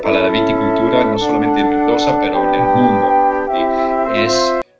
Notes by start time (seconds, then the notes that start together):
0.00 C#4 E4 A4 E5
1.18 D4 F#5
2.32 B3 G4 G5
3.48 C4 E4 E5
4.05 F4 C5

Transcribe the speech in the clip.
para la viticultura, no solamente en Mendoza, pero en el mundo. es